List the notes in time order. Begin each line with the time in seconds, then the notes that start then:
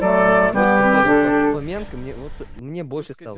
0.00 F#3 A3 A4 D5
0.52 G3 B3 G4 B4
0.79 C4
1.03 D3 D4 A4